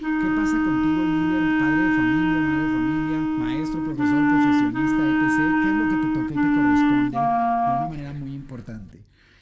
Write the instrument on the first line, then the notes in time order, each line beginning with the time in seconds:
clarinet
0.00 D#4
3.95 D4
4.71 D#4
6.32 D4
7.11 A#3